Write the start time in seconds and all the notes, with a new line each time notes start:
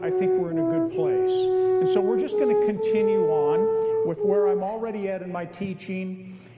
0.00 F#4
0.47 E4
0.91 F#4
2.29 G#4
2.75 A4
4.17 G#4